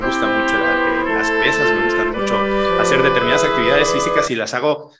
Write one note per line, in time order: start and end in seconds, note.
0.00 0.53 C4
0.00 1.60 E4
0.00 1.04 G4
0.00 2.13 C5
0.54 1.07 B3
1.04 2.14 A3
1.04 2.11 A4
1.60 2.13 F4
2.12 2.68 G3
2.12 3.18 G4
2.12 4.27 B4
2.12 3.20 D5
2.68 3.22 F3
3.18 4.25 G#4
3.18 3.74 E5
3.24 4.28 E3
3.76 4.28 D5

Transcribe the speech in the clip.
gusta mucho eh, las pesas, me gustan mucho hacer determinadas actividades físicas y las hago